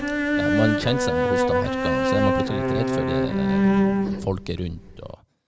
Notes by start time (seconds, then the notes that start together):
0.00 D4
0.84 B3
1.65 C4
2.46 C3
3.30 G3